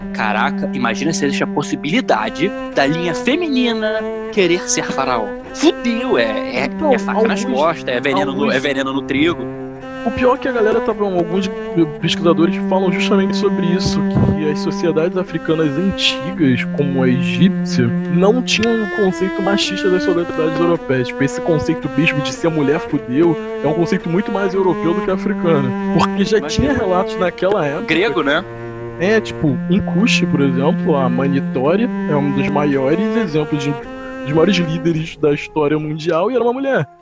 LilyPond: \new Staff \with { instrumentName = "cello" } { \time 4/4 \tempo 4 = 55 g2 c'8 b8 a4 | b4 c'4 g4 c4~ | c4 c'8 b8 a4 g4~ | g2 c'4 f4~ |
f4 f'8 e'8 d'8 c'8 b4 | c'8 ais8 a4 ais8 gis8 g4 | a4 ais4 ais,4 f4~ | f4 g4 a8 ais8 c'4 | }